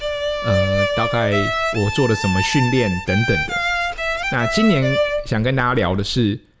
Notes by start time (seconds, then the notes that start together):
0.00 D5
1.31 E5
1.74 A5
3.07 G5
3.48 F5
3.97 E5
4.17 F5 G5
4.39 E5
4.81 D5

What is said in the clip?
呃，大概我做了什么训练等等的。那今年。想跟大家聊的是，